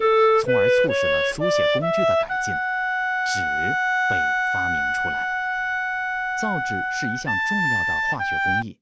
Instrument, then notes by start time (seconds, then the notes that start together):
clarinet
0.00 A4
0.45 B4
0.88 C#5
1.39 D5
1.80 E5
2.27 F#5
7.25 A5
8.18 G5